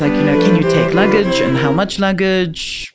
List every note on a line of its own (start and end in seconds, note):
0.00 0.34 G3
0.00 0.32 B3
0.00 0.61 D4
0.00 0.61 B4
0.32 0.63 F3
0.32 0.62 A3
0.61 0.93 E3
0.61 1.22 G3
0.61 0.91 G4
0.61 0.91 C5
0.92 1.23 D3
0.92 1.23 F4
0.92 1.22 B4
1.22 1.83 C3
1.22 1.83 C4
1.22 1.84 E4
1.22 1.52 C5
1.52 1.82 A#4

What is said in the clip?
Like, you know, can you take luggage and how much luggage?